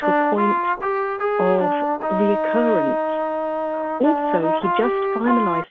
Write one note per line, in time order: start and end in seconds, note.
0.01 0.37 D4
0.37 0.77 F4
0.81 1.19 G4
1.19 1.59 G#4
1.59 2.00 D4
2.01 4.03 D#4
4.03 4.42 D4
4.42 4.62 D#4
4.62 4.82 F4
4.82 5.22 G4
5.27 5.64 F4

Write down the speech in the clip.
to a point of reoccurrence. Also, he just finalized